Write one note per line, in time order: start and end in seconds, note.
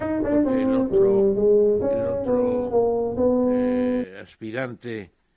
0.00 0.22 D#4
0.23 0.44 D4
0.44 0.89 C4
0.91 1.35 G3
1.35 1.80 G#3
1.81 2.25 C#4
2.25 2.70 B3
2.70 3.16 A#3
3.16 4.04 B3